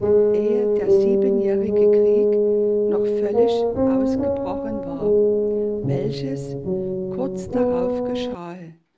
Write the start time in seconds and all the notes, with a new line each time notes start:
0.00 G#3
0.85 G3
1.67 G#3
3.33 A#3
3.75 C4
4.18 C#4
4.99 G#3
5.83 C#3
6.64 F#3
7.52 B3